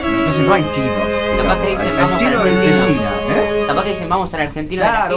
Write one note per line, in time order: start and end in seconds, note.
0.00 0.60 C#4
0.00 0.30 E4
0.00 0.58 C#5
0.00 0.31 E5
0.30 0.59 F#4
0.30 1.76 D#5
0.60 1.75 G#3
0.60 2.38 G#4
0.60 1.77 C5
1.75 2.34 C#4
1.75 4.11 C#5
1.75 2.34 E5
2.34 2.93 F#3
2.34 2.93 A4
2.34 2.92 F#5
2.93 4.10 G#3
2.93 4.09 G#4
2.93 4.10 D#5